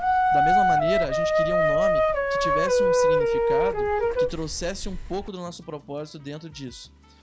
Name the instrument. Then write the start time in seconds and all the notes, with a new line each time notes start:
flute
0.00 F#5
0.79 E5
1.08 D#5
2.14 C#5
2.67 B4
3.19 A#4
3.73 G#4
3.99 A#4
4.15 B4